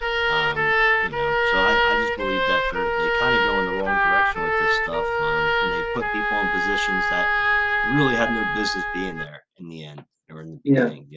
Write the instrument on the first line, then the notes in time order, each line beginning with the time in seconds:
oboe
0.00 A#4
0.55 A4
1.12 A#4
2.18 C5
2.74 A#4
3.85 G4
4.34 A4
4.91 A#4
6.00 G#4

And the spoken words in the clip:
Um, you know, so I, I just believe that they're they kind of go in the wrong direction with this stuff. Um, and they put people in positions that really had no business being there in the end or in the beginning, yeah.